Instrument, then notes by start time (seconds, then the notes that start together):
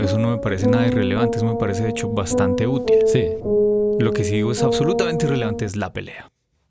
tuba
0.00 C#4
0.62 B3
1.16 A#3
2.30 B3
2.85 A3
3.44 G#3
4.57 A#3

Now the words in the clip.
Eso no me parece nada irrelevante, eso me parece de hecho bastante útil. Sí, Lo que sí digo es absolutamente irrelevante es la pelea.